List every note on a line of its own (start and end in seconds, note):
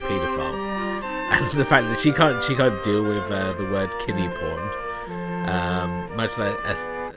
0.00 0.51 C4
0.00 0.73 G4
0.00 0.51 C5
0.00 0.37 G5
0.39 0.51 A5
0.51 1.02 G3
0.51 1.01 D5
0.51 1.01 A#5
0.76 1.01 F4
1.01 1.25 C4
1.01 1.25 D#4
1.01 1.52 C5
1.01 1.52 A5
1.25 1.51 D4
1.25 1.50 F4
1.52 2.04 D#4
1.52 3.06 G4
1.52 1.77 A#4
1.52 2.05 G5
1.77 2.02 C5
2.04 2.53 B3
2.04 2.54 D5
2.04 2.53 F5
2.53 2.77 C4
2.53 3.81 C5
2.53 3.03 D#5
2.77 3.03 A#3
3.03 3.56 A3
3.03 7.11 F4
3.03 3.28 F5
3.31 3.57 D#5
3.56 4.06 A#3
3.56 4.07 D5
3.81 4.06 A#4
4.06 4.31 F3
4.06 4.30 A4
4.06 4.55 C5
4.30 4.58 A3
4.30 4.81 C5
4.55 5.06 A#3
4.55 5.06 D5
4.83 5.08 A#4
5.06 6.07 F3
5.06 6.07 A4
5.06 6.09 C5
6.07 6.58 A#3
6.07 6.58 A#4
6.07 7.11 D5
6.62 7.11 B3
6.62 7.11 G#4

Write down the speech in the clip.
paedophile. And the fact that she can't she can't deal with uh, the word kiddie porn um, much less uh,